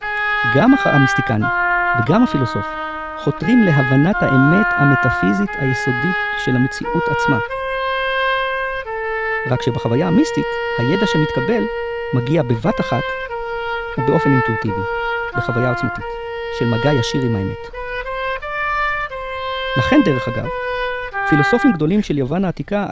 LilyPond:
\new Staff \with { instrumentName = "oboe" } { \time 4/4 \tempo 4 = 88 gis'4 g'4 f'4 dis'4~ | dis'4 gis'4 f'2 | gis'2 ais'4 c''4~ | c''4 a'4 ais'2~ |
ais'2~ ais'8 c''4 ais'8~ | ais'8 a'4 ais'4 f'4 ais'8~ | ais'2 b'8 c''8 d''4 | c''2 b'4 g'4 | }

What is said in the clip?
גם המיסטיקן וגם הפילוסוף חותרים להבנת האמת המטאפיזית היסודית של המציאות עצמה. רק שבחוויה המיסטית, הידע שמתקבל מגיע בבת אחת ובאופן אינטואיטיבי, בחוויה עוצמתית, של מגע ישיר עם האמת. לכן, דרך אגב, פילוסופים גדולים של יוון העתיקה